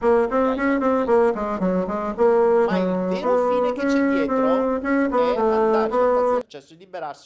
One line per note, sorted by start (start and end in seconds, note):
0.01 0.28 A#3
0.30 0.56 C4
0.56 0.80 C#4
0.80 1.06 C4
1.06 1.33 A#3
1.34 1.59 G#3
1.59 1.86 F#3
1.87 2.13 G#3
2.17 2.69 A#3
2.69 3.21 F#3
3.21 3.75 B3
3.76 4.27 C#4
4.27 4.80 C4
4.83 5.09 C#4
5.10 5.35 B3
5.35 5.89 A3
5.90 6.41 B3